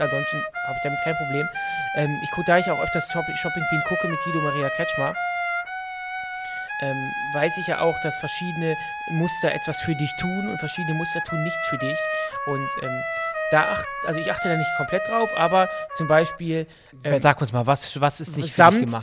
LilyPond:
\new Staff \with { instrumentName = "trumpet" } { \time 4/4 \tempo 4 = 117 dis''4 f''2 g''4 | gis''4 f''4 fis''4 f''8 dis''8 | cis''4 dis''4 f''4 fis''4~ | fis''4 gis''2 fis''4 |
gis''2 a''8 gis''8 fis''4~ | fis''4 gis''4 e''4 dis''4 | cis''4 e''4 dis''4 cis''8 dis''8 | f''4 dis''2 cis''4 | }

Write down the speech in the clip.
Ansonsten habe ich damit kein Problem. Ähm, ich gucke, da ich auch öfters Shop Shopping Queen gucke mit Guido Maria Kretschmer, ähm, weiß ich ja auch, dass verschiedene Muster etwas für dich tun und verschiedene Muster tun nichts für dich. Und ähm, da acht, also ich achte da nicht komplett drauf, aber zum Beispiel ähm, Sag uns mal, was, was ist nicht Samt gemacht?